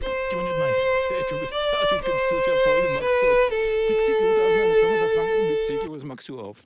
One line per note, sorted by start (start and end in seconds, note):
0.02 1.51 C5
1.51 2.01 D5
2.02 3.00 C5
3.00 3.50 B4
3.50 5.87 A4